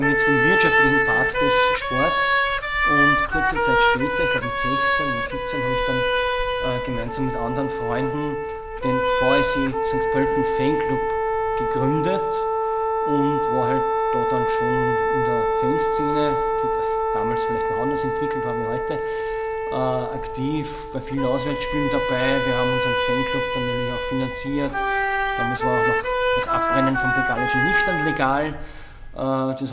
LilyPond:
\new Staff \with { instrumentName = "oboe" } { \time 4/4 \tempo 4 = 68 a'4. b'8 cis''4 d''8. fis'16 | ais'8 b'8 cis''4 b'2 | a'2 b'4 a'4~ | a'1~ |
a'1~ | a'1 | b'1 | g'4 a'8 b'8 e'8 fis'8 gis'4 | }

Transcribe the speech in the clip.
mit dem wirtschaftlichen Part des Sports. Und kurze Zeit später, ich glaube mit 16 oder 17, habe ich dann äh, gemeinsam mit anderen Freunden den VSC St. Pölten Fanclub gegründet und war halt da dann schon in der Fanszene, die damals vielleicht noch anders entwickelt war wie heute, äh, aktiv, bei vielen Auswärtsspielen dabei. Wir haben unseren Fanclub dann natürlich auch finanziert. Damals war auch noch das Abbrennen von begalischen Lichtern legal. Äh, das